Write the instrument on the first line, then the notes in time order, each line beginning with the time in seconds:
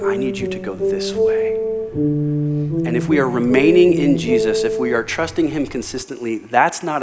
tuba
0.00 G3
0.39 F#3
0.78 G3
1.14 A3
1.94 D3
2.70 E3
3.08 F#3
3.49 G#3
3.85 E3
4.26 A3